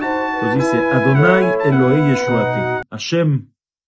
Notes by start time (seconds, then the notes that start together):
0.00 D#4 F#4 C5 A5
0.33 B4
0.57 E4 G#5
1.15 A3 C#5 F#5
1.41 G#5
1.59 A5
1.70 B3 B4 F#5
2.26 B2 D#4
2.54 F#4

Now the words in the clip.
Entonces dice, Adonai Elohei Yeshuati, Hashem,